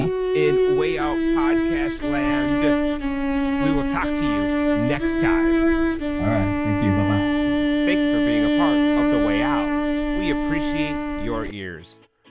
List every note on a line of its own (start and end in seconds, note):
0.00 0.98 F#4
0.98 1.98 E4
2.01 3.00 D4
3.00 4.00 C#4
4.01 5.00 D4
5.00 5.99 E4
5.99 11.49 D4